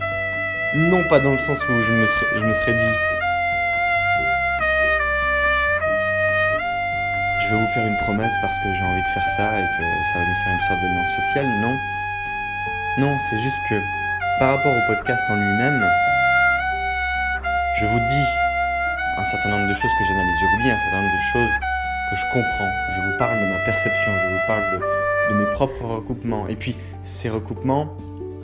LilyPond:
\new Staff \with { instrumentName = "trumpet" } { \time 4/4 \tempo 4 = 75 e''2 d''4 dis''4 | f''4.~ f''16 dis''8 d''4 dis''8.~ | dis''16 f''2 g''4.~ g''16~ | g''16 gis''4 g''4 gis''4.~ gis''16~ |
gis''4.~ gis''16 f''4 fis''4 f''16~ | f''8. fis''4 f''2 fis''16~ | fis''8. a''4 gis''4~ gis''16 fis''4~ | fis''4 e''2 d''4 | }